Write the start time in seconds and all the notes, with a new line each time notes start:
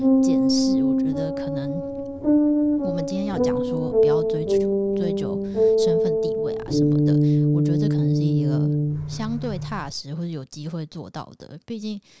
0.00 C4
1.11 C#4
2.24 D4
2.77 C#4
3.35 B3
3.91 A3
4.46 G3
5.54 A3
6.70 D3